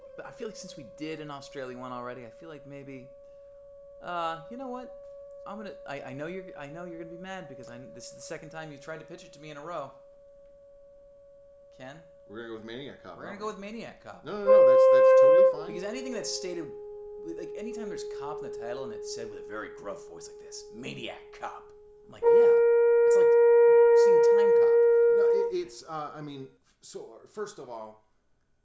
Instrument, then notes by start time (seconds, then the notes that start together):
horn
0.00 C#5
14.45 C5
15.55 G#4
22.22 A#4